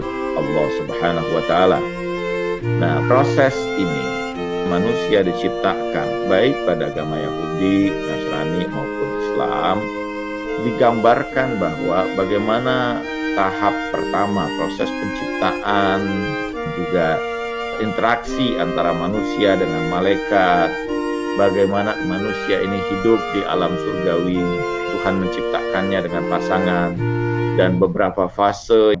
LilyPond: <<
  \new Staff \with { instrumentName = "violin" } { \time 4/4 \tempo 4 = 69 c''4 d''4 c''4 ais'4 | f''4 dis''4 d''2 | dis''2 c''2 | f''2. g''8 f''8 |
ais''4 gis''4 g''4 f''4~ | f''4 dis''4 f''4 g''4 | ais''4 g''4 f''4 dis''4 | f''4 d''4 c''4 ais'4 | }
  \new Staff \with { instrumentName = "viola" } { \time 4/4 g'8 a'8 ais'4. a'8 f'4 | c''4 a'4 f'2 | g'4 ais'4 gis'4 c''4~ | c''4 ais'2.~ |
ais'4 c''4 ais'8 c''8 d''4~ | d''4 c''4 ais'2~ | ais'4. dis''8 d''4 ais'4 | c''4 ais'4 a'4 f'4 | }
  \new Staff \with { instrumentName = "clarinet" } { \time 4/4 e'4 f'2 d'4 | c'2 ais2~ | ais4 dis'2.~ | dis'4 d'8 dis'8 f'8 d'8 dis'4~ |
dis'8 d'8 dis'8 f'8 g'8 gis'8 ais'4~ | ais'4 g'4 f'4 dis'4 | f'4 dis'8 ais'4 gis'8 g'4 | f'2 dis'4 d'4 | }
  \new Staff \with { instrumentName = "tuba" } { \time 4/4 c'4 ais4 f4 ais,4 | a4 f4 ais2 | dis4 g4 gis2 | a4 ais8 c'8 d'8 ais8 dis'4 |
g4 c'8 d'8 dis'4 ais4~ | ais4 c'4 d'4 dis'4 | d'4 dis'8 g8 ais4 dis4 | a4 ais4 f4 ais,4 | }
>>